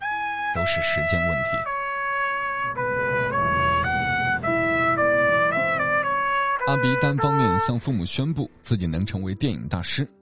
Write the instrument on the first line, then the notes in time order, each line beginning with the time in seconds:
trumpet
0.00 G#5
0.56 E5
1.65 C#5
2.76 B4
3.31 C#5
3.83 F#5
4.42 E5
4.96 D5
5.51 E5
5.78 D5
6.03 C#5
6.60 B4
7.18 A4